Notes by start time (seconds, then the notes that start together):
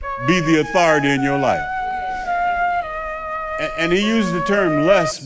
0.02 C#5
0.59 G#5
1.15 F#5
2.25 F5
2.81 D#5
4.01 C#5
4.54 D#5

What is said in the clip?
be the authority in your life. And he used the term lust